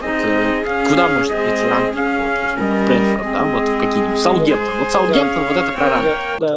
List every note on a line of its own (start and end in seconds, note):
0.00 0.64 C4
0.00 0.64 D#4
0.00 2.56 G#4
0.00 0.64 D#5
0.64 1.28 C#4
0.64 1.29 C#4
0.64 1.28 F5
1.29 1.93 G#3
1.29 1.93 C4
1.29 1.92 D#5
1.93 3.20 C#4
1.93 2.57 C#4
1.93 2.59 F5
2.56 3.18 G3
2.56 3.20 A#4
2.56 4.49 D#5
3.18 5.10 G#3
3.18 4.45 C4
3.18 4.48 G#4
4.45 5.73 G#4
4.45 5.12 C5
4.45 5.13 G#5
5.12 5.73 C#4
5.12 6.39 C#5
5.12 5.76 F5
5.73 6.05 C4
5.73 6.39 A#4
5.73 6.39 G5
6.07 6.39 A#3